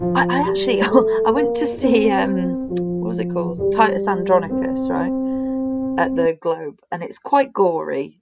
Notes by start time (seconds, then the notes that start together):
0.00 F3
0.44 G3
0.88 A3
1.33 A#3
1.81 C4
2.68 F3
3.58 G3
4.50 C4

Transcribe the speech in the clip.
I, I actually I went to see um what was it called Titus Andronicus right at the Globe, and it's quite gory.